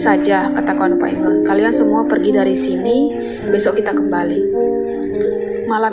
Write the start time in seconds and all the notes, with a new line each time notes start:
0.00 D4
1.14 D#4
1.71 D4
2.27 C4
2.81 A#3
3.41 G#3
4.52 A#3
5.11 G#3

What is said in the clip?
saja, kata kawan Pak Imron, kalian semua pergi dari sini, besok kita kembali. Malam